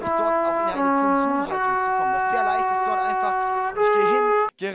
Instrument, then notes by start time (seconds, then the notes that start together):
trombone
0.00 E4
0.74 C#4
1.50 F#4
3.75 G#4